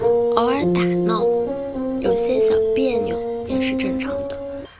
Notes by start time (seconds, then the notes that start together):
0.00 A#3
0.60 F3
1.18 A#3
1.46 C#4
1.74 C4
2.04 A#3
2.33 A3
2.90 A#3
3.49 C4
4.05 C#4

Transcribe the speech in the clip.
偶尔打闹，有些小别扭也是正常的。